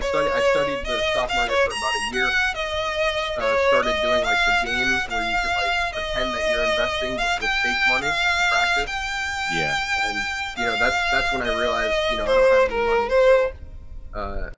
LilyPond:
\new Staff \with { instrumentName = "violin" } { \time 4/4 \tempo 4 = 142 cis''2 dis''4 f''8 cis''8 | ais''4 fis''4 dis''2 | cis''4 dis''4 f''4 fis''4 | f''2 dis''2~ |
dis''4 f''8 g''4. f''4~ | f''4 g''2.~ | g''4 f''2 dis''4~ | dis''4 c''4 ais'4 c''4 | }